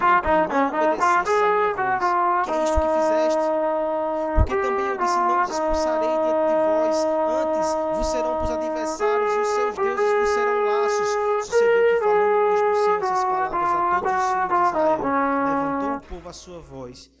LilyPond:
\new Staff \with { instrumentName = "trombone" } { \time 4/4 \tempo 4 = 120 f'8 dis'8 cis'8 dis'8 f'8 gis'4 fis'8 | f'4 dis'2.~ | dis'4 g'4 f'4 dis'4~ | dis'1~ |
dis'2 gis'4. g'8 | gis'2. ais'4 | gis'2 fis'4 f'4 | fis'4 f'8 dis'8 cis'2 | }